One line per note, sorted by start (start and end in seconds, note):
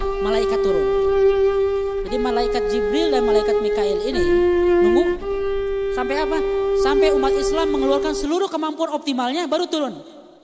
0.00 2.05 G4
2.06 4.12 G#4
4.12 5.16 F4
5.20 8.26 G4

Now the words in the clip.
malaikat turun. Jadi malaikat Jibril dan malaikat Mikail ini nunggu sampai apa? Sampai umat Islam mengeluarkan seluruh kemampuan optimalnya baru turun.